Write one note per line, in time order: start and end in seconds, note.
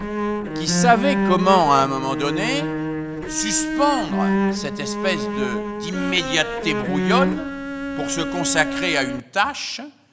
0.00 0.46 G#3
0.47 0.67 D#3
0.67 0.90 F3
0.94 1.39 G3
1.39 1.60 G#3
1.60 1.83 A#3
1.83 3.22 D#3
3.26 4.07 D#4
4.09 4.53 G3
4.53 5.93 G#3
5.93 6.16 C#4
6.18 6.38 C4
6.38 6.62 A#3
6.62 6.85 G#3
6.86 7.32 F#3
7.33 9.19 C#4